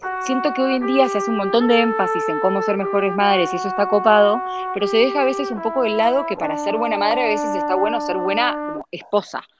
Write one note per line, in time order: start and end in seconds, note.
0.02 0.81 F#4
0.81 1.59 G4
1.59 2.79 A4
2.80 3.19 G4
3.19 4.79 F#4
4.79 5.56 G4
5.56 6.36 E4
6.39 8.79 D4